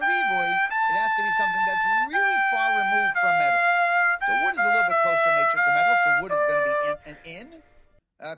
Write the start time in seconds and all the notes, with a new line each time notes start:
0.00 G5
0.70 A5
2.12 G5
3.14 F5
4.20 G5
4.56 F5
4.90 E5
5.56 F5
6.29 D5